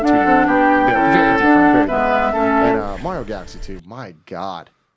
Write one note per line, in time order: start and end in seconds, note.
0.00 0.92 D4
0.00 0.25 D4
0.00 0.46 A4
0.00 0.47 F#5
0.25 0.46 C4
0.46 0.93 B3
0.46 0.93 G4
0.46 1.38 G5
0.92 1.41 C#4
0.92 1.38 E4
0.92 1.86 A4
1.38 1.87 D4
1.38 1.88 D4
1.38 1.84 F#5
1.87 2.33 G#3
1.87 2.33 B3
1.87 2.32 B4
1.87 2.80 E5
2.32 2.80 A3
2.32 2.79 C#4
2.32 2.79 A4